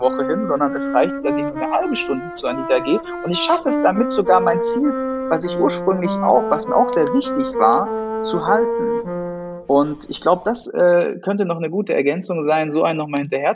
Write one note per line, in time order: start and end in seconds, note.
0.00 0.60 C4
0.63 1.22 C#4
1.22 1.52 D4
1.54 1.79 D#4
1.79 2.39 F4
2.45 3.04 E4
3.04 3.31 F4
3.31 3.61 E4
3.65 3.92 D4
3.92 4.22 C4
4.24 4.81 A#3
4.81 5.41 C4
5.42 6.02 F3
6.02 6.32 G3
6.32 6.62 A3
6.63 7.22 B3
7.22 7.52 C4
7.52 7.82 A#3
7.83 8.43 A3
8.44 9.04 A#3
9.04 9.64 F3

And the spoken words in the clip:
Woche hin, sondern es reicht, dass ich nur eine halbe Stunde zu Anita gehe und ich schaffe es damit sogar mein Ziel, was ich ursprünglich auch, was mir auch sehr wichtig war, zu halten. Und ich glaube, das äh, könnte noch eine gute Ergänzung sein, so einen nochmal hinterher